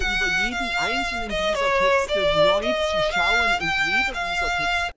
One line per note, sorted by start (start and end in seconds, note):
0.00 0.51 F#5
0.51 1.28 F5
1.29 1.54 D#5
1.54 2.06 C#5
2.08 2.60 D5
2.62 3.11 D#5
3.11 3.59 F5
3.59 4.11 G5
4.14 4.91 F5